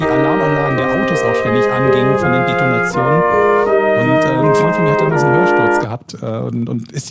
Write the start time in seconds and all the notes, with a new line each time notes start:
0.00 D#4 G4 A#4 D#5
0.37 C#4
0.74 C4 C5
1.10 A#3
1.45 G#3 G#4
1.83 G3
2.20 F3 F5
2.89 A#3 F4 A#4
2.96 D5
3.30 G#3
3.65 G3 D#4 D#5
4.02 D#3
4.38 G#3 G#4 C5
4.95 G4
5.10 D4 F4 A#4